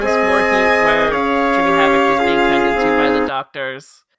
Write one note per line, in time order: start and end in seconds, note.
0.00 1.09 C4
0.00 1.64 G#4
0.00 1.10 D#5
0.00 1.10 G#5
1.09 2.73 C#4
1.09 2.19 C#5
1.09 3.28 F5
1.64 2.18 G4
2.19 2.73 F4
2.19 3.28 G#4
2.74 3.28 C4
2.74 3.28 D#4